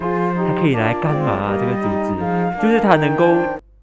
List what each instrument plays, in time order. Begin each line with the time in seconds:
0.00 cello F3, saxophone F4, horn G#4, flute C5
0.34 saxophone D#4, horn G4
0.69 cello A#3, saxophone D4, horn F4, flute D5
1.07 cello G#3, saxophone C4
1.43 cello G3, saxophone A#3, horn G4, flute D#5
1.79 saxophone D#4
2.16 cello F3, horn G#4, flute F5
2.53 cello A#3, saxophone D4, horn A#4
2.85 cello D#3, saxophone D#4, flute G5
3.22 saxophone D4, horn C5